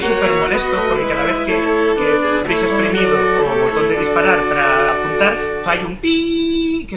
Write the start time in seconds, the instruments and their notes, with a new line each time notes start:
0.00 bassoon A#3, cello F#4, violin C#5, oboe F#5
0.23 oboe E5
0.50 bassoon B3, violin B4, oboe D#5
0.74 bassoon A3
0.97 bassoon G#3, cello E4, oboe E5
1.47 bassoon A3, violin A4, oboe C#5
1.95 bassoon B3, cello D4, oboe D5
2.21 violin G#4
2.46 bassoon A3, cello E4, violin A4, oboe C#5
2.69 bassoon G3
2.93 bassoon F#3, cello F#4, oboe D5
3.43 bassoon A3, cello G4, oboe C#5
3.69 cello E4
3.92 bassoon D3, cello F#4, oboe D5